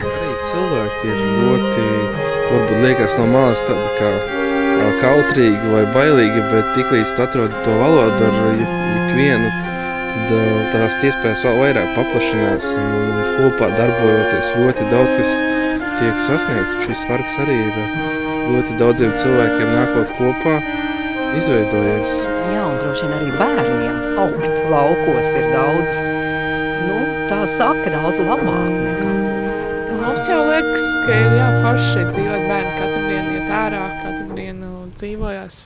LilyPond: <<
  \new Staff \with { instrumentName = "oboe" } { \time 4/4 \tempo 4 = 56 dis''2. f''4~ | f''4 e''2 f''4 | gis''4 g''2~ g''8. f''16~ | f''8. g''4 gis''4 f''4 g''16~ |
g''4.~ g''16 f''4 g''4~ g''16~ | g''8. f''2 g''4~ g''16~ | g''1 | f''2 g''2 | }
  \new Staff \with { instrumentName = "horn" } { \time 4/4 c''4 ais'8 c''8 cis''4 c''4 | ais'4 c''2.~ | c''2.~ c''16 ais'8 gis'16~ | gis'8. cis''4 c''4 ais'4~ ais'16~ |
ais'2.~ ais'8. c''16~ | c''4.~ c''16 ais'2~ ais'16~ | ais'1~ | ais'1 | }
  \new Staff \with { instrumentName = "cello" } { \time 4/4 gis'4 ais'4 gis'8 g'8 gis'4 | g'8 f'8 g'2 c'4 | f'2~ f'8. e'4 f'16~ | f'4.~ f'16 dis'4 f'4 dis'16~ |
dis'4.~ dis'16 d'4 dis'4~ dis'16~ | dis'4.~ dis'16 d'4 dis'4~ dis'16~ | dis'1~ | dis'4 d'4 dis'2 | }
  \new Staff \with { instrumentName = "double bass" } { \time 4/4 gis4 g4 dis4 gis4 | cis'4 c'2 gis8 g8 | f4 c'2~ c'8. cis'16~ | cis'16 c'8 ais4 c'4 d'4 dis'16~ |
dis'8. dis4 ais4 dis'8 d'8 c'16~ | c'16 ais8 gis4 ais4 dis4~ dis16~ | dis2~ dis8 f8 g8 gis8 | ais4 ais,4 dis2 | }
>>